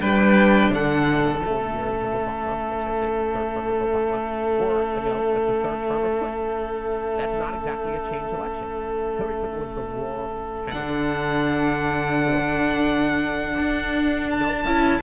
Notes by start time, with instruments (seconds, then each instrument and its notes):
0.00 cello G3, viola D4, violin B4 G5
0.70 cello D3, violin A4 F#5
1.43 cello A3, viola C#4, violin E5
10.71 cello D3, viola D4, violin F#5
13.58 cello D4
14.30 violin A5
14.64 cello C#4, viola E4